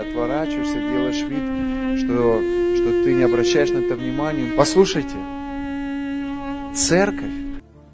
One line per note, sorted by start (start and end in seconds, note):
0.00 0.43 D#4
0.43 1.30 D4
1.30 2.19 C4
2.19 3.98 F4
3.98 4.87 D#4
4.93 7.60 C#4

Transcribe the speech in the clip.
отворачиваешься, делаешь вид, что, что ты не обращаешь на это внимания. Послушайте, церковь–